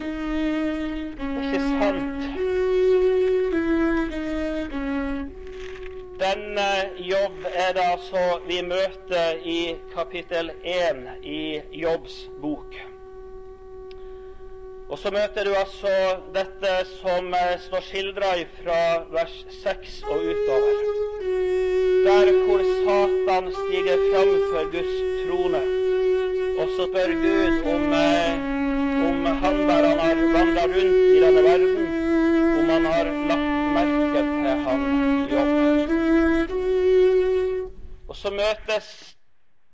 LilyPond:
\new Staff \with { instrumentName = "viola" } { \time 4/4 \tempo 4 = 51 dis'4 cis'4 fis'4 e'8 dis'8 | cis'8 fis'2.~ fis'8~ | fis'1~ | fis'1~ |
fis'4 gis'4 fis'2 | g'4 fis'2 e'8 d'8 | cis'4 d'8 e'8 fis'4 e'4 | d'4. cis'8 d'8 e'8 fis'4 | }